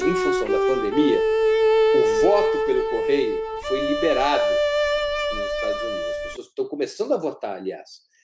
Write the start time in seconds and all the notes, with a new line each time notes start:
0.00 F#4
0.47 G4
0.91 A4
3.62 D5